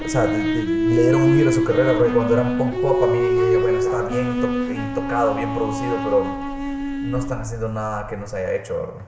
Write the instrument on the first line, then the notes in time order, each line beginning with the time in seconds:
viola
0.00 D#4
0.66 E4
1.69 D#4
2.05 B3
2.72 F#4
4.08 B3
4.74 C#4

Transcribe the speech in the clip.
o sea, de- de- le dieron un giro a su carrera porque cuando eran punk pop a mí, eh, bueno, está bien, to- bien tocado, bien producido, pero no están haciendo nada que no se haya hecho, ¿verdad?